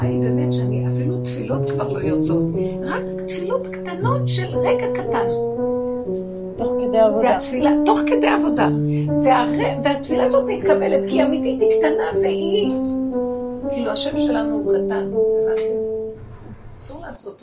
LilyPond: \new Staff \with { instrumentName = "tuba" } { \time 4/4 \tempo 4 = 119 b,2. cis4 | dis8 e8 fis2. | b,4 b4 ais4 b4 | fis4 b4 cis'4 d'4~ |
d'4 d4 d'4 cis'4 | b4 g4 c'4 a4 | g4 c'4 b4 cis'4 | d'4 g4 a2 | }